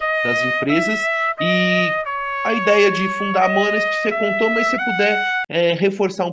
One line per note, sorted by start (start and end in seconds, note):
0.00 0.68 D#5
0.68 1.36 E5
1.37 2.05 D#5
2.05 3.41 C#5
3.41 4.09 D#5
4.10 4.78 E5
4.78 5.45 F#5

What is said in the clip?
das empresas e a ideia de fundar a Monest você contou, mas se você puder é, reforçar um